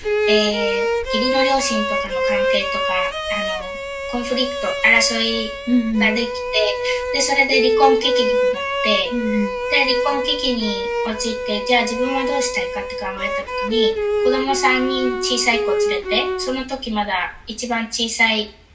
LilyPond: \new Staff \with { instrumentName = "violin" } { \time 4/4 \tempo 4 = 116 gis'4 ais'4 c''4 cis''4 | c''4 cis''4 dis''4 cis''4~ | cis''2.~ cis''8 b'8~ | b'2~ b'8 a'4 b'8~ |
b'8 cis''4 b'2~ b'8~ | b'8 ais'4 b'2~ b'8~ | b'4. cis''8 b'8 a'8 gis'4 | fis'2 gis'4 fis'4 | }